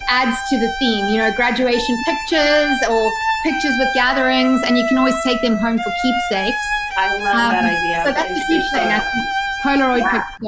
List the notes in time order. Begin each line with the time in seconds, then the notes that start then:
0.00 G5
1.71 A5
2.31 G5
2.90 A5
3.47 G5
4.06 E5
5.76 F5
6.34 G#5
6.90 G5
7.19 G#5
7.37 A#5
7.50 G#5
8.07 G5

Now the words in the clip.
adds to the theme, you know, graduation pictures or pictures with gatherings, and you can always take them home for keepsakes. I love um, that idea. So that's a huge thing. I think Polaroid yeah. pictures